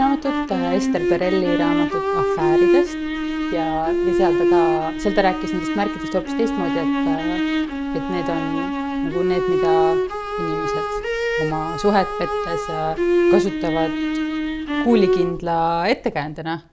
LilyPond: \new Staff \with { instrumentName = "viola" } { \time 4/4 \tempo 4 = 125 dis'8 d'8 c'4 f'8 dis'8 d'4 | g'4 f'4 dis'2 | f'2 dis'2~ | dis'4 cis'2 dis'4 |
cis'2. fis'4~ | fis'4 gis'2 ais'4 | gis'2. f'4 | dis'2~ dis'8 d'8 fis'4 | }